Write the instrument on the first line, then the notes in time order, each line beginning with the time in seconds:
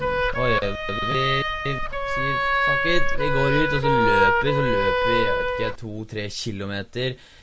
oboe
0.00 B4
0.33 C#5
0.61 D#5
1.91 C#5
3.18 B4
3.82 A#4
4.45 B4